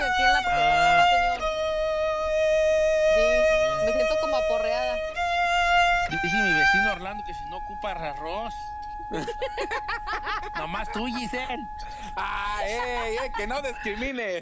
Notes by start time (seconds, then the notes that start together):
0.00 F#5
0.43 F5
1.40 D#5
5.14 F5
6.10 G5
6.99 G#5